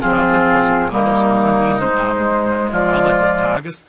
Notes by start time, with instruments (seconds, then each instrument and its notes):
0.00 bassoon F3, clarinet C4, oboe F4, flute G#4
0.91 bassoon G3, clarinet A#3, oboe D#4, flute A#4
1.80 bassoon G#3, clarinet G#3, flute C5
2.71 bassoon F3, oboe F4, flute D5